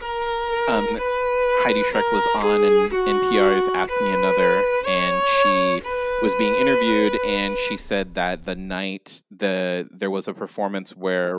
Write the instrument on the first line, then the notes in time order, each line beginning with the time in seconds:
violin
0.00 A#4
0.97 B4
1.92 A#4
2.42 G#4
2.91 F#4
3.88 B4
4.83 C#5
5.84 B4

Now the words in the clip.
Um, Heidi Schreck was on an NPR's Ask Me Another, and she was being interviewed, and she said that the night the there was a performance where